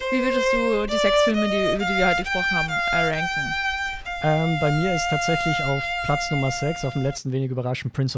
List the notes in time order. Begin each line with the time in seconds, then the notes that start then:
0.00 C5
0.88 D5
1.33 D#5
1.79 F5
2.24 G5
2.68 F5
3.12 G5
4.05 F5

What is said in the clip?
Wie würdest du die sechs Filme, die, über die wir heute gesprochen haben, äh, ranken? Ähm, bei mir ist tatsächlich auf Platz Nummer 6, auf dem letzten wenig überraschend, Prince